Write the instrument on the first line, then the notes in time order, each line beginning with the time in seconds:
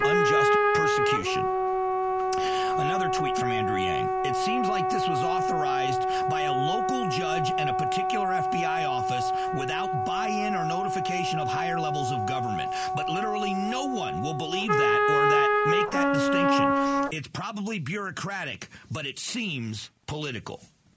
trombone
0.00 G#4
1.21 F#4
14.67 G#4
15.91 C#4